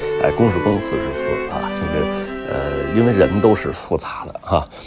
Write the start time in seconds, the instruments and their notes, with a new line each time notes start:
0.00 cello D3, viola D4, violin F#4 A4
0.39 violin B4
0.74 cello A3, viola C4, violin E4 C5
1.12 violin F#4
1.49 cello G3, viola B3, violin G4 D5
2.26 cello C4, viola C4, violin E5